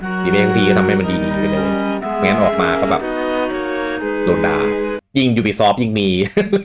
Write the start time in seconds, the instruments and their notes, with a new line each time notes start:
0.00 cello F#3, clarinet F#4 F#5, violin A#4
1.01 cello G3, clarinet D#4 D#5
1.52 clarinet C#4
1.99 cello G#3, clarinet B3 E5, violin G#4
2.50 cello A#3, clarinet C#4
2.98 cello B3, clarinet D#4 D#5, violin F#4
3.50 cello A#3, clarinet C#5
3.99 cello G#3, violin G#4, clarinet B4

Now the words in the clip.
รีเมคทั้งทีก็ทำให้มันดีๆไปเลยไม่งั้นออกมาก็แบบโดนด่า ยิ่ง Ubisoft ยิ่งมี